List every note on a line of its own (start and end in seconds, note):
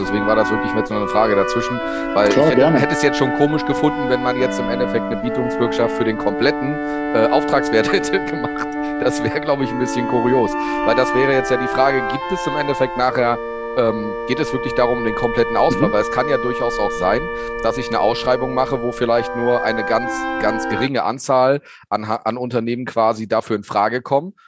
0.00 0.88 B2
0.00 0.88 D4
0.00 0.89 F#4
0.00 0.87 B4
0.88 1.78 B3
0.88 1.75 F#4
0.88 2.18 B4
0.88 1.72 D5
1.72 2.63 E4
1.72 2.59 E5
1.78 2.64 C#4
2.18 3.48 A4
2.60 3.48 D4
2.60 5.24 D4
2.60 4.34 F#5
3.48 4.35 B3
3.48 5.23 B4
4.37 5.21 G3
4.37 6.11 E5
5.21 6.08 A3
5.21 6.11 C#4
5.21 10.44 A4
6.09 8.69 D3
6.09 9.59 D4
6.09 9.58 F#5
8.73 9.59 D4
9.58 10.42 C#4
9.58 10.46 E4
9.58 11.31 A5
10.42 11.29 D4
10.42 11.33 F4
10.42 11.74 D5
11.31 12.19 E4
11.31 12.18 G4
11.31 12.18 G5
11.75 13.05 C5
12.18 20.00 F4
12.18 13.07 F4
12.18 13.05 A5
13.05 19.14 A#3
13.05 20.00 D5
13.05 19.14 A#5
19.14 20.01 B3
19.14 20.87 G5
20.00 20.87 C4
20.00 20.87 E4
20.00 20.44 C5
20.47 20.87 A#4